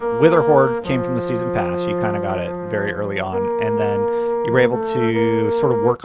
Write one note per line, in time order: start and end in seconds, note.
0.00 0.81 A#3
0.83 3.30 F3
3.30 4.71 A#3
4.71 5.12 A3
5.13 5.95 A#3